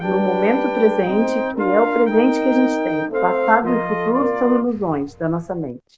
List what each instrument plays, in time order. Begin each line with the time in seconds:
0.00 tuba G3, trombone D4, horn B4, trumpet G5
1.04 tuba C4, trombone D#4, horn C5
1.53 tuba D4, trombone F4, horn A#4, trumpet F5
2.06 tuba D#4, trombone D#4, trumpet G5
3.09 tuba A3, trombone C4, horn C5, trumpet F5
3.63 tuba F3, trombone F4, horn A#4, trumpet D#5
3.88 horn A4
4.13 tuba A#3, horn A#4, trumpet D5